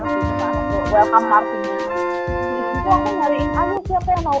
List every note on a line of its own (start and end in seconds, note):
0.00 0.95 D4
0.00 0.93 F4
0.00 0.94 D5
0.00 1.89 A#5
0.93 1.88 E4
0.93 1.87 G4
0.93 2.82 C5
1.88 3.76 F4
1.88 2.82 F4
1.88 2.83 A5
2.82 3.76 D4
2.82 3.77 D5
2.82 3.77 A#5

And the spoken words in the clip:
Waktu itu kan, waktu welcome party-nya. Terus Mm-mm. itu aku nyariin, ayo siapa yang mau.